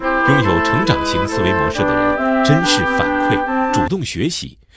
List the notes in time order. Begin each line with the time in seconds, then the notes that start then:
0.00 C4 E4 G4 C5
0.22 B3
0.43 A3 A4
0.83 G#3 B4
1.27 A3 A4 C5
1.73 B3 D4 G4 D5
2.16 C4 E5
2.59 B3 D4 G5
2.82 C4
3.00 D4
3.44 C4 A5
3.68 D4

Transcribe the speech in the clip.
拥有成长型思维模式的人珍视反馈，主动学习，